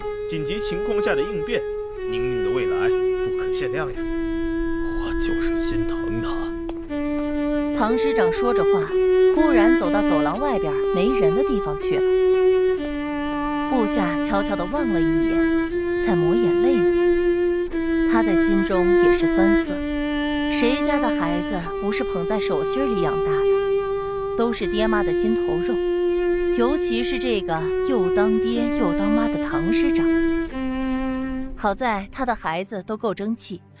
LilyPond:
\new Staff \with { instrumentName = "viola" } { \time 4/4 \tempo 4 = 61 gis'2 fis'2 | e'2. d'4 | a'8 g'8 fis'8 e'8 d'8 g'4. | fis'4 d'2 e'4 |
f'2 e'4 f'8 e'8 | d'2 g'2~ | g'4 f'2. | fis'4 d'4 e'4 c'4 | }